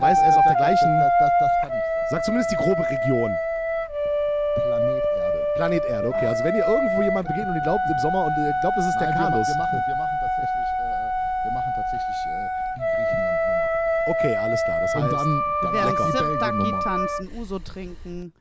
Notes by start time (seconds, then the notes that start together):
0.00 G5
0.54 F5
1.68 E5
3.87 D5
6.09 E5
7.24 F#5
12.78 E5
15.01 D5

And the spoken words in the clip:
Nein, weiß, das- er ist das- auf der das- gleichen, Das, das, das kann nicht sein. sag zumindest die grobe Region. Planet Erde. Planet Erde, okay. Also wenn ihr irgendwo jemand begegnet und ihr glaubt im Sommer und ihr glaubt, das ist der Nein, wir, ma- Carlos. wir machen, wir machen tatsächlich, äh, wir machen tatsächlich äh, die Griechenland-Nummer. Okay, alles klar. Das Und heißt, dann, Wir dann werden Belgien-Nummer. tanzen, Uso trinken.